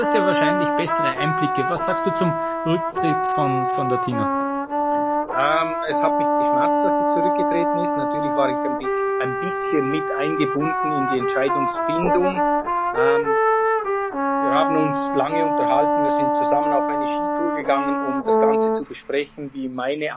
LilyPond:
\new Staff \with { instrumentName = "trombone" } { \time 4/4 \tempo 4 = 102 d'4. e'8 fis'4 e'4~ | e'4 fis'2 cis'4 | d'4 e'4 d'2~ | d'2. g'4~ |
g'2 fis'4 g'8 f'8 | e'8 d'16 cis'16 d'8 f'8 ais'8 a'4 g'8 | cis'2 d'2~ | d'2 cis'4 a4 | }